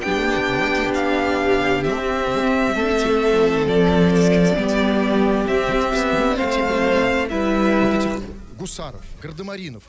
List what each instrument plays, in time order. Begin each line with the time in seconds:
0.00 cello B3, viola D4, violin G4 G5
0.94 violin F5
1.83 cello C4, viola C4, violin E5
2.74 cello A3, violin A4
3.66 cello F3, violin D5
4.55 cello G3, viola B3, violin G4
5.47 cello C4, viola C4, violin E5
5.94 cello B3
6.36 cello A3, violin C5 F5
7.28 cello G3, viola E4, violin B4 E5